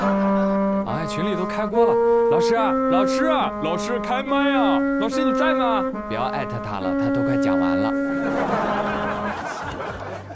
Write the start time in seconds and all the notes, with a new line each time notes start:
0.00 G3
0.86 G#3
1.72 A#3
2.55 C4
3.40 G#3
4.24 C#4
5.09 C4
5.92 G#3
6.79 C#4
8.47 G#3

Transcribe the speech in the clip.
哎，群里都开锅了，老师，老师，老师开麦啊！老师你在吗？不要艾特他了，他都快讲完了。